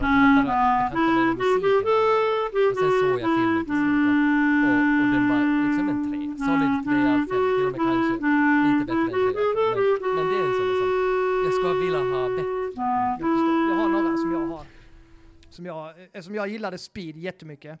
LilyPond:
\new Staff \with { instrumentName = "clarinet" } { \time 4/4 \tempo 4 = 132 cis'4 b4 e'4 fis'8 g'8 | a'4. g'8 fis'4 e'4 | d'1~ | d'2 cis'4 d'4 |
fis'4 e'4 d'4. e'8 | fis'8 gis'8 a'8 g'8 fis'2~ | fis'1 | b4 e'2. | }